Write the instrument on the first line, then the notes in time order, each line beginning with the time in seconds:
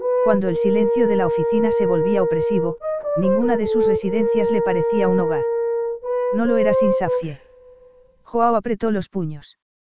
horn
0.00 B4
0.43 A#4
2.80 D#5
3.03 D5
3.23 C5
3.41 A#4
3.62 A4
4.01 A#4
6.02 B4
6.44 C5
7.04 B4